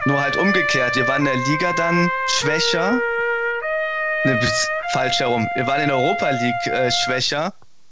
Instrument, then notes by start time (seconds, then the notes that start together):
trumpet
0.00 D5
1.21 C5
2.41 A#4
3.62 D#5
4.82 F5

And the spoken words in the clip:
Nur halt umgekehrt, wir waren in der Liga dann schwächer. Ne, falsch herum. Wir waren in der Europa League äh, schwächer.